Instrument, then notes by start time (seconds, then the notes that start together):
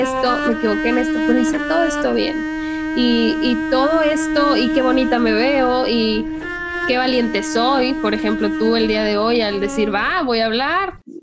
cello
0.00 C4
0.26 D4
0.51 D#4
1.56 D4
2.05 D#4
6.42 F4
6.91 D#4
9.49 C#4